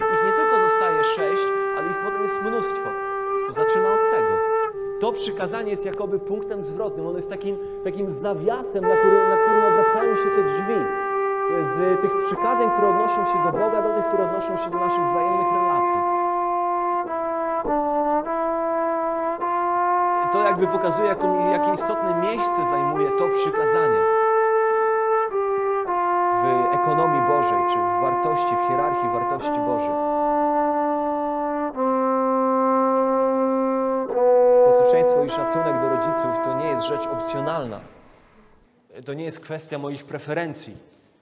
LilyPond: \new Staff \with { instrumentName = "trombone" } { \time 4/4 \tempo 4 = 51 a'4 g'2 a'4 | g'2.~ g'8 a'8~ | a'8 g'2 f'4 e'8~ | e'8 f'2 e'8 d'8 e'8~ |
e'8 f'4 e'8 d'8 e'8 f'8 g'8 | a'4. g'8 f'2~ | f'4 d'2 c'4~ | c'4 b4 e'2 | }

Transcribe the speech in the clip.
Ich nie tylko zostaje sześć, ale ich potem jest mnóstwo. To zaczyna od tego. To przykazanie jest jakoby punktem zwrotnym. Ono jest takim, takim zawiasem, na, który, na którym obracają się te drzwi. Z tych przykazań, które odnoszą się do Boga, do tych, które odnoszą się do naszych wzajemnych relacji. To jakby pokazuje, jakie istotne miejsce zajmuje to przykazanie w ekonomii Bożej, czy w wartości, w hierarchii wartości Bożych. Posłuszeństwo i szacunek do rodziców to nie jest rzecz opcjonalna. To nie jest kwestia moich preferencji.